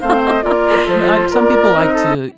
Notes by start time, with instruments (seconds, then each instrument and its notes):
0.00 bassoon A3, clarinet C4, oboe C5, flute F5
0.24 flute D#5
0.42 bassoon A#3, clarinet F4, oboe A#4, flute D5
0.85 bassoon F3, oboe A4, flute C5
1.30 bassoon A#3, oboe A#4, flute D5
1.73 bassoon C4, clarinet D#4, flute D#5
1.94 oboe A4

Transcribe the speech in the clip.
I mean, I- some people like to